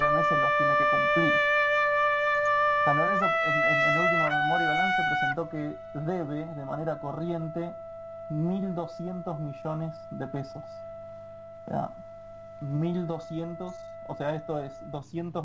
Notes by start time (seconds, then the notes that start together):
0.00 D5
3.21 E5
4.29 F#5
5.35 E5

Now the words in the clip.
de meses los tiene que cumplir. San Lorenzo en, en, última memoria y balance presentó que debe de manera corriente 1.200 millones de pesos. 1.200, o sea, esto es 200